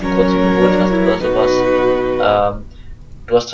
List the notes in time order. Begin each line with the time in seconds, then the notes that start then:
0.00 F#3 C#4 A#4 C#5
0.61 D4
0.90 E4
1.19 B2 D#4 F#4 B4